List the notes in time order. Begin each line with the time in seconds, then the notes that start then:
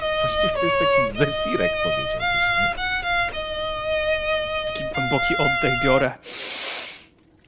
0.00 D#5
0.55 C#5
1.15 D#5
2.19 F5
2.77 F#5
3.03 F5
3.33 D#5
4.93 F5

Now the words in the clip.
Właściwie to jest taki zefirek, powiedziałbyś, nie? Taki głęboki oddech biorę.